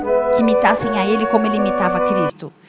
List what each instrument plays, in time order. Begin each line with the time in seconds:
0.00 tuba G#3, trombone B3, saxophone B4, flute E5
0.40 flute D5
0.78 tuba A#3, trombone F#4, saxophone C#5, flute C#5
1.55 tuba B3, flute D5
1.96 saxophone B4